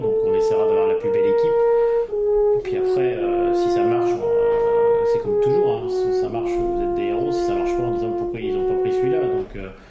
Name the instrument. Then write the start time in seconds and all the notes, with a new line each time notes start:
horn
0.00 A4
1.01 A#4
2.09 G#4
2.64 F#4
3.15 F4
4.20 A#4
5.24 G#4
5.77 F#4
6.30 F4
8.40 F#4